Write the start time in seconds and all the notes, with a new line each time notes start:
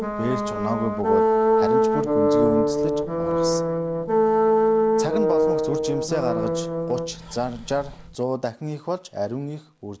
0.00 G#3
1.02 A3
2.03 D3
3.06 E3
4.06 A3
5.06 D#3
6.07 E3